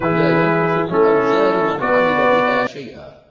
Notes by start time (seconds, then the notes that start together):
0.00 E3 E4 G#4 B4
0.88 A3 C#4 E4 A4
1.79 B3 F#4 B4 D5